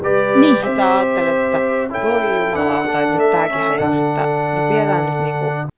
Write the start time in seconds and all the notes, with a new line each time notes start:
0.00 G3 G4 B4 D5
0.62 C4 C5 E5
1.89 C#4 E4 A4 G5
2.55 D4 F#5
2.86 D4
3.16 A3 E5
3.49 C#4
3.78 D3 D4 F#5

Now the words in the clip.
Niin, Että sä ajattelet, että voi jumalauta, että nyt tääkin hajosi, että no pidetään nyt niinku